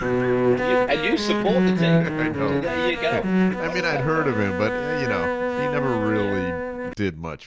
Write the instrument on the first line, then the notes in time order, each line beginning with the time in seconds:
cello
0.00 B2
0.58 B3
0.91 A#3
1.16 G#3
1.48 F#3
1.76 E3
2.07 D#3
2.34 C#3
2.65 B3
2.93 A#3
3.22 F#3
3.53 B3